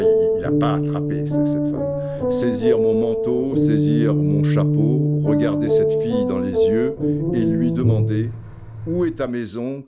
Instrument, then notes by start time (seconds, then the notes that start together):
tuba
0.00 A3
0.44 D3
1.30 D4
1.76 C#4
2.20 B3
2.60 A3
3.52 D3
5.24 D4
5.67 A3
6.10 B3
6.52 A3
6.99 D3
7.18 E3
7.27 F3
7.38 E3
7.82 A2